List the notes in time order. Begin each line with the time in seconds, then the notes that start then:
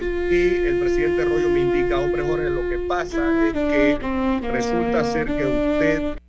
0.00 F4
3.12 E4
3.54 D4
4.01 C4
4.42 A#3
5.27 D4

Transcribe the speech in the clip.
Y el presidente Rollo me indica, hombre Jorge, lo que pasa es que resulta ser que usted